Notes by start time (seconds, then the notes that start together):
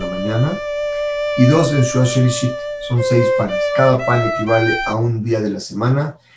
0.00 D5
2.97 C5
3.48 D5
3.98 E5
4.46 G5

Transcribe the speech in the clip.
la mañana y dos en Shua Shelishit. Son seis panes. Cada pan equivale a un día de la semana